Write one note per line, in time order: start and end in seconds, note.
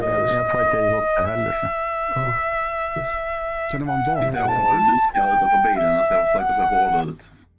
0.00 1.25 D#5
1.25 3.80 E5
3.85 4.14 F#5
4.14 4.30 E5
4.33 4.47 F#5
4.47 5.11 A5
5.13 5.75 G5
5.75 6.38 E5
6.38 7.02 F#5